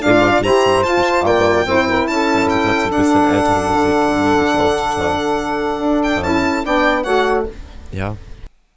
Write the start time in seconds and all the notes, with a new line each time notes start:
0.00 D4 F4 D5 F5
0.42 E4 G4 C5 A#5
0.83 F4 A5
1.24 A#3 D5 G5
1.65 C4 E4 C5
1.87 A#4
2.07 C#4 A4 A5
2.49 G5
2.89 D4 F#5
3.72 D3
5.78 D4
6.03 G5
6.21 C#4 E4 A5
6.64 B3 D4 D5 G5
7.02 A3 F#4 C#5 F#5